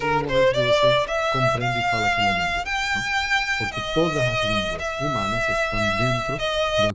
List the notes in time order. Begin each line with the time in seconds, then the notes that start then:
0.00 A#4
0.28 C5
0.53 D5
1.07 E5
1.60 F5
2.65 G5
3.71 D#5
4.79 E5
6.39 D#5